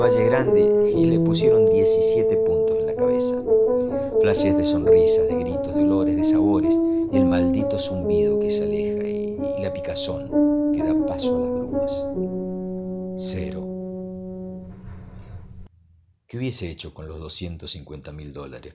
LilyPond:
\new Staff \with { instrumentName = "tuba" } { \time 4/4 \tempo 4 = 131 b4 gis4 e4 a4~ | a2~ a8 b4 a8 | b8 cis'8 a8 d'4 a4 b8 | cis'8 d'4 dis'4 e'4 c'8~ |
c'8 cis'4 gis2~ gis8~ | gis8 cis'2 d'4 dis'8 | cis'8 b4 cis'4 fis4.~ | fis1 | }